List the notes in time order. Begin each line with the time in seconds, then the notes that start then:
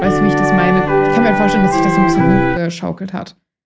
0.00 D3 D4 F#4 D5
0.87 G3 G4 B4
1.71 E3 E4 C5
2.17 C3 B4